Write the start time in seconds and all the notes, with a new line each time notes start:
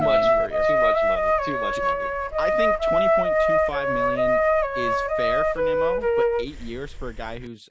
0.00 E5
0.50 D#5
0.94 E5
1.16 D#5
1.38 C#5
2.31 D#5
2.79 E5
3.23 D#5
3.71 C#5
4.16 D#5
4.62 C#5
5.08 D#5
5.55 B4
6.00 A#4